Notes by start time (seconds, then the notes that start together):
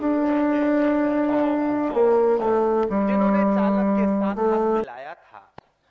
0.00 D4
1.94 A#3
2.38 A3
2.89 G3
4.35 A3